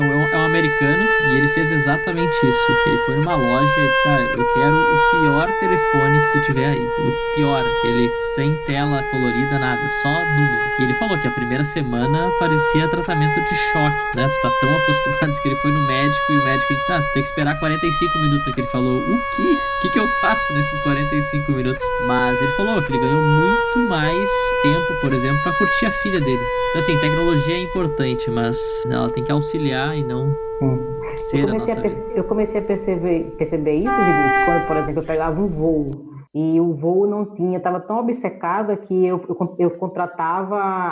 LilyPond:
\new Staff \with { instrumentName = "oboe" } { \time 4/4 \tempo 4 = 55 a'2 ais'4 c''4 | ais'4 a'4 ais'2 | gis'2. ais'4 | gis'4 c''4 cis''2 |
dis''4 cis''2. | b'4 ais'4 b'4 cis''4 | b'4. a'2~ a'8~ | a'2. g'4 | }